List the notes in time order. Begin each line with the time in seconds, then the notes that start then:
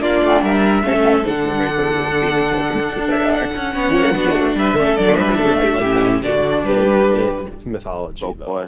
0.00 A#3 D4 F4 D5
0.22 A3
0.41 G3 A#4 E5
0.83 A3 C#4 A4
1.23 D3 D4 F#5
2.88 D4
3.10 E5
3.33 F#5
3.55 C#4
3.73 B3 C#4 C#5
3.94 A#3
4.14 B3 D4 F#4
4.36 A3
4.55 G3 B4 E5
4.77 A3 C#4 A4
4.96 F#3 D4 D5
5.17 G3 B4 E5
5.37 A3 A4
5.62 G4
5.71 F#4
5.79 A2 C#4 G4
6.22 D3 D4 F#4 D5
6.62 G3 G4 B4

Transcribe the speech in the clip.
Um, first off, those mermaids are little demon children. That's what they are. Well, and okay, so, but mermaids are like, that. that. in in in mythology, folklore.